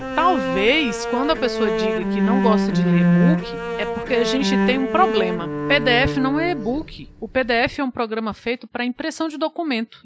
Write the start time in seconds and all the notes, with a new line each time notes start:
0.00 C4
0.68 A#3
1.36 A3
2.01 G3
2.71 F3
3.39 A#3
4.08 A3
4.40 G3
4.73 A3
5.38 D3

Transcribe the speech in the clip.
Talvez, quando a pessoa diga que não gosta de ler e-book, é porque a gente tem um problema. PDF não é e-book. O PDF é um programa feito para impressão de documento.